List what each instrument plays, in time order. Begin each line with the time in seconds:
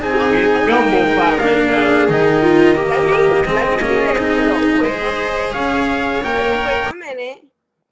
0.00 double bass C4, cello D#4, viola G#4, trumpet G#5
0.68 double bass A#3, viola A#4, trumpet G5
1.03 double bass G#3
1.38 double bass A#3, cello D4, trumpet F5
1.73 viola G#4
2.08 double bass D#3, cello D#4, trumpet D#5
2.41 viola F4
2.75 cello A#3, viola G4
3.45 double bass G#3, cello C4, viola G#4
3.79 double bass A#3, cello C#4
4.13 double bass C4, cello D#4
4.82 double bass G#3, cello G#4, viola C5
5.52 double bass C#4, viola C#5, trumpet F5
6.23 double bass A#3, cello A#4, trumpet G5